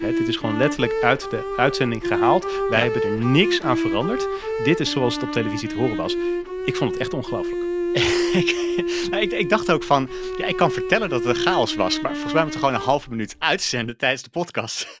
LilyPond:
\new Staff \with { instrumentName = "viola" } { \time 4/4 \tempo 4 = 149 e'4 d'4 a'4 g'4~ | g'4 f'4 g'4 a'4 | g'8 f'8 e'4 g'4 a'4 | d'2 dis'4 f'4 |
fis'2 f'2~ | f'1~ | f'4 fis'2~ fis'8 f'8~ | f'4 dis'4 d'4 dis'8 g'8 | }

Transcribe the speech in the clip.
Hè? Dit is gewoon letterlijk uit de uitzending gehaald. Wij Ja. hebben er niks aan veranderd. Dit is zoals het op televisie te horen was. Ik vond het echt ongelooflijk. ik, nou, ik, ik dacht ook van, ja, ik kan vertellen dat het een chaos was. Maar volgens mij moeten we gewoon een halve minuut uitzenden tijdens de podcast.